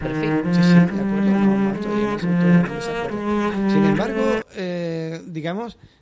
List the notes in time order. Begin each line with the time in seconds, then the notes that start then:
0.00 D#3
0.44 F3
0.89 G3
1.74 G#3
2.22 F3
2.66 A#3
3.09 G#3
3.53 G3
3.98 A3